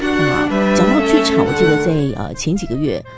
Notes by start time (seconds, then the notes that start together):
0.00 D4 F#4 F#5
0.49 G3 B4 E5
0.96 A3 C#4 A4
1.44 D3 A3 F#5